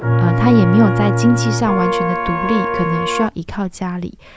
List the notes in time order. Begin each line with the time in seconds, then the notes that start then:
0.00 A#2 C#4 F4 A#4
1.64 A#3 F4 A#4 C#5